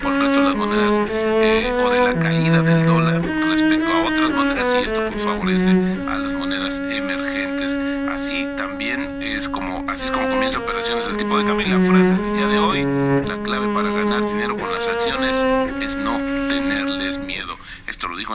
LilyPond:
\new Staff \with { instrumentName = "cello" } { \time 4/4 \tempo 4 = 111 cis'4 gis4 a4 b4 | e2 dis'4 e'8 dis'8 | cis'8 b8 a8 gis8 fis4 cis'4~ | cis'1~ |
cis'2~ cis'8 c'4 ais8~ | ais8 gis4 fis4 gis4 cis8~ | cis8 gis2~ gis8 ais4 | c'4 cis'2. | }